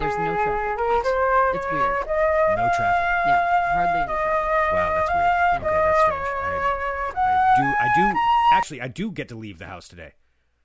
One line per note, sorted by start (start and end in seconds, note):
0.00 0.76 G#4
0.77 1.02 A#4
1.03 1.53 C5
1.53 2.04 C#5
2.05 2.56 D#5
2.56 4.07 F5
4.07 5.08 D#5
5.08 5.58 F5
5.62 6.10 D#5
6.10 7.12 C#5
7.14 7.61 F#5
7.61 8.12 G#5
8.14 8.63 A#5